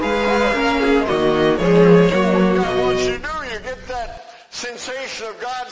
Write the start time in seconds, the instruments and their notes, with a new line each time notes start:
0.00 cello G#3, viola G#4, violin B4 F5
0.52 cello A#3, viola C#4, violin A#4
0.79 violin G#4
1.07 cello D#3, viola A#3, violin F#4 D#5
1.57 cello F3, viola G#3, violin G#4 C#5
2.12 cello F#3, viola A#3, violin F#4
2.60 cello B2, viola F#3, violin D#5